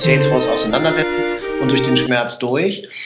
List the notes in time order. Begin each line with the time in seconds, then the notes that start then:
0.00 C4 D#4 A4 C5
0.35 D#5
0.69 D4 F4 A#4 F5
1.39 D#4 G4 A#4